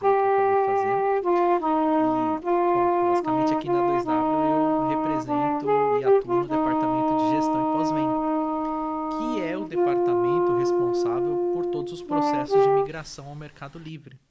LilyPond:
\new Staff \with { instrumentName = "saxophone" } { \time 4/4 \tempo 4 = 149 g'2. f'4 | dis'2 f'2 | dis'4 f'4 dis'2~ | dis'4 d'4 gis'4 g'8 f'8 |
dis'1~ | dis'1 | f'1~ | f'2 d'4 g'4 | }